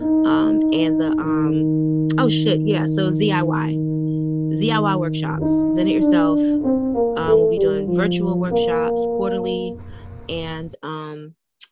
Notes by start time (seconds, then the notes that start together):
0.00 D#4
1.20 D#3
5.41 D#4
5.99 D4
6.63 C4
6.94 A#3
7.26 A3
7.56 G3
7.87 F3
8.50 A#3